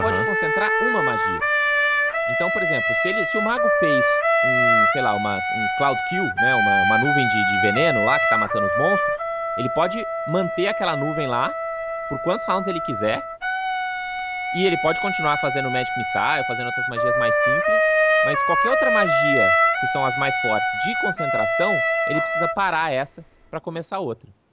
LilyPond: \new Staff \with { instrumentName = "trumpet" } { \time 4/4 \tempo 4 = 85 a'2 d''4 e''4~ | e''4 d''4 e''4 fis''4~ | fis''4 g''4 fis''4 e''4 | d''4 e''2.~ |
e''2. fis''4~ | fis''1 | d''4 dis''4 cis''8 dis''8 e''4 | fis''2 e''2 | }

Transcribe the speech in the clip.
pode concentrar uma magia. Então, por exemplo, se, ele, se o mago fez um, sei lá, uma, um cloud kill, né, uma, uma nuvem de, de veneno lá que está matando os monstros, Ele pode manter aquela nuvem lá por quantos rounds ele quiser. E ele pode continuar fazendo Magic Missile, fazendo outras magias mais simples. Mas qualquer outra magia, que são as mais fortes, de concentração, ele precisa parar essa para começar outra.